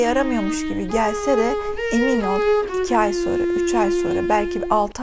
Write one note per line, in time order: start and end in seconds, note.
0.01 0.89 D#4
0.89 1.77 G#4
1.77 2.21 A#4
2.21 2.65 G#4
2.68 2.87 F#4
2.87 4.87 F4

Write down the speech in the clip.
yaramıyormuş gibi gelse de emin ol 2 ay sonra, 3 ay sonra, belki 6